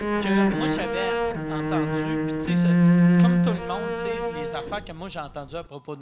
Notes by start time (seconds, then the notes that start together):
0.00 G#3
0.23 G3
0.52 D#3
0.80 A#3
1.35 D#3
2.47 F3
3.56 A#3